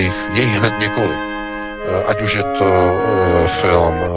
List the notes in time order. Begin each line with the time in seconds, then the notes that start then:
0.00 G#3 D#4 C5 G#5
1.76 G#4 D#5
2.36 C#4 C#5 F5
2.91 A#3 C#4 F#5
3.51 D#3 D#4
3.79 C5